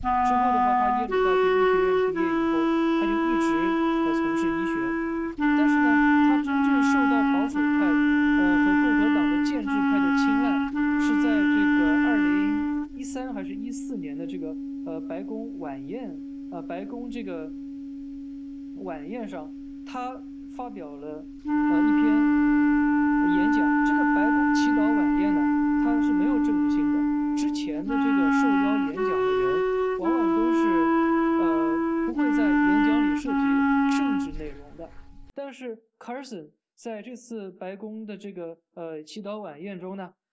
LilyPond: \new Staff \with { instrumentName = "clarinet" } { \time 4/4 \tempo 4 = 56 b4 fis'4 e'2~ | e'4 d'4 cis'4 d'4~ | d'4 cis'4 d'2 | cis'1~ |
cis'1 | d'1~ | d'2 cis'4 fis'4 | e'2 d'4 cis'4 | }